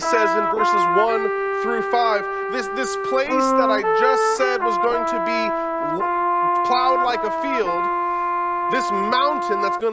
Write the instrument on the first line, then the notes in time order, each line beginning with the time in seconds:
trombone
0.01 E4
0.58 F4
1.07 G4
3.28 C4
3.82 A4
4.38 G4
4.61 F4
4.91 E4
5.99 F4
7.09 E4
7.65 F4